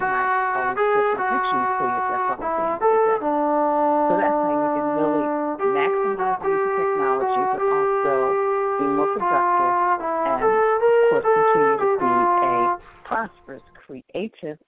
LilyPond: \new Staff \with { instrumentName = "trombone" } { \time 4/4 \tempo 4 = 150 fis'2 gis'4 fis'4~ | fis'2 e'4 a'4 | d'1~ | d'2 g'4. fis'8 |
g'2 fis'4 g'4~ | g'2. f'4~ | f'4 e'4 a'4 ais'4 | a'4. g'8 f'2 | }